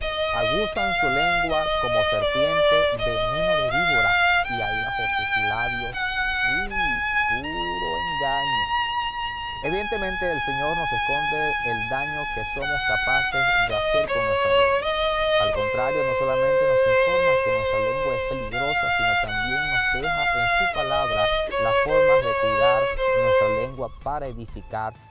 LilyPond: \new Staff \with { instrumentName = "violin" } { \time 4/4 \tempo 4 = 81 dis''4 f''4 dis''4 d''4 | dis''4 f''4 g''2 | fis''4 gis''4 ais''2~ | ais''4 gis''2.~ |
gis''4 fis''4 f''8 dis''8 cis''4 | dis''4 c''2.~ | c''4 f''4 fis''4 f''4 | dis''4 cis''8 c''8 cis''4 c''4 | }